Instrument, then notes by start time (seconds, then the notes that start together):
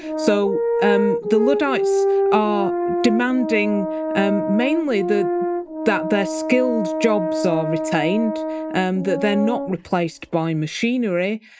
horn
0.00 D#4
0.42 A#4
1.22 G#4
1.63 G4
2.43 F4
3.27 D#4
4.89 F4
5.65 D#4
8.93 C#4